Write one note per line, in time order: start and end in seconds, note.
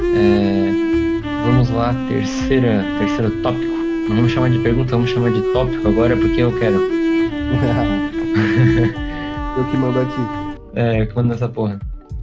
0.00 0.41 F4
0.41 1.22 E4
1.23 1.63 D4
1.64 2.80 C4
2.80 3.20 D4
3.24 4.86 E4
4.88 5.67 F#4
5.67 6.48 E4
6.49 6.89 F#4
6.89 7.30 E4
7.30 8.11 D4
8.12 8.92 E4
8.92 10.54 D4